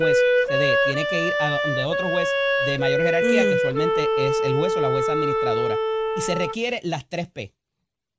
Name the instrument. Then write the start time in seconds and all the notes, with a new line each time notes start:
clarinet
0.00 B4
0.47 C#5
0.93 D5
1.89 C#5
2.79 B4
3.73 A4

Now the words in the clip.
juez se dé, tiene que ir a donde otro juez de mayor jerarquía, que usualmente es el juez o la jueza administradora. Y se requiere las tres P.